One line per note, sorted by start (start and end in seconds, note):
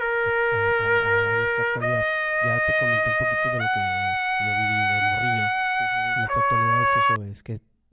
0.00 1.79 A#4
1.80 3.59 D#5
3.59 6.28 F#5
6.28 7.16 C#5